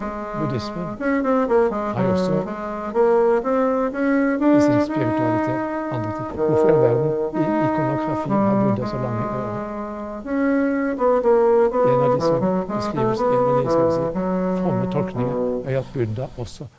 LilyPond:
\new Staff \with { instrumentName = "bassoon" } { \time 4/4 \tempo 4 = 123 gis2 cis'8 c'8 ais8 gis8 | fis4 gis4 ais4 c'4 | cis'4 d'4 dis'2~ | dis'4 dis2 dis'4~ |
dis'4 g4 gis2~ | gis4 cis'4. b8 ais4 | b4 e8 fis8 gis8 a8 b4 | e4 fis2 b,4 | }